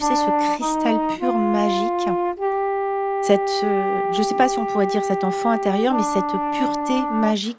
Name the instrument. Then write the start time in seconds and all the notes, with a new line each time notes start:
saxophone
0.00 D4
0.58 D#4
1.17 F4
2.36 G4
5.87 D4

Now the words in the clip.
sais, ce cristal pur magique. Cette, je ne sais pas si on pourrait dire cet enfant intérieur, mais cette pureté magique